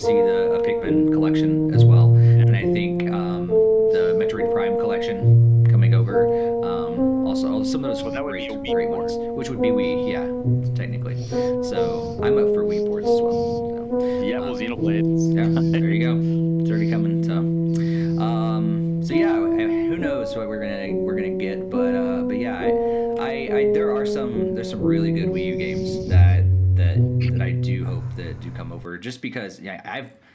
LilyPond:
\new Staff \with { instrumentName = "tuba" } { \time 4/4 \tempo 4 = 69 ais4 dis4 ais,4 f4 | a4 ais4 ais,4 ais4 | c'4 cis'4 ais4 b4 | b,4 b8 ais8 gis4 ais4 |
b4 e2.~ | e2 e'4 cis'4 | fis4 b4 ais4 gis4 | fis8 e8 fis4 fis,4 b,4 | }